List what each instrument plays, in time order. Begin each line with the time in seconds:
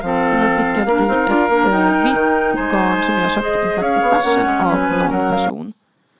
0.00 bassoon F3, clarinet C4, oboe A4, flute F5
0.85 bassoon A#3, clarinet D4, oboe A#4
1.06 bassoon C4, clarinet D#4
1.27 bassoon D4, clarinet F4
1.49 bassoon A#3, clarinet D4
1.70 bassoon D#4, clarinet D#4, flute G5
2.13 bassoon D#3
2.55 bassoon G#3, oboe C5, flute G#5
3.40 clarinet G#4, flute D#5
3.80 bassoon C#4, oboe C#5, flute F5
4.01 bassoon B3
4.22 bassoon A#3, clarinet C#4, flute F#5
4.45 bassoon G#3
4.68 bassoon F#3, oboe B4, flute G#5
4.88 bassoon F3
5.09 bassoon F#3, oboe A#4, flute F#5
5.31 flute F5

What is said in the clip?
som jag stickar i ett eh, vitt garn som jag köpte på Slakta Stashen av någon person